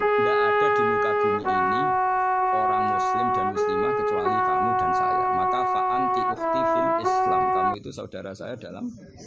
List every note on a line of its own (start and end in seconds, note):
0.00 1.41 G#4
1.44 3.55 F#4
3.55 4.24 G#4
4.24 6.36 F#4
6.36 7.03 E4
7.03 7.74 F#4